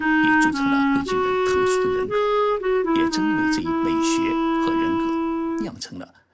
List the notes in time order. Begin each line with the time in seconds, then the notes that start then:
0.00 D#4
0.52 C#4
1.05 F#4
2.07 G#4
2.60 F#4
2.84 E4
3.09 D#4
3.62 E4